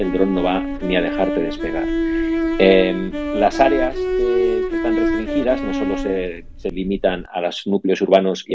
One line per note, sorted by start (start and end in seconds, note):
0.00 0.78 C#4
0.80 1.58 D4
1.58 3.11 E4
3.11 3.50 D4
3.52 3.91 E4
3.92 4.70 F#4
4.70 5.26 E4
5.26 5.45 D4
5.48 6.26 C#4